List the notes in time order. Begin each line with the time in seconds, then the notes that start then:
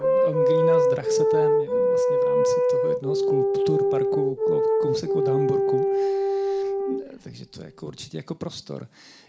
0.00 C5
0.32 B4
1.02 A4
1.66 B4
3.02 G4
4.37 A4
5.04 G4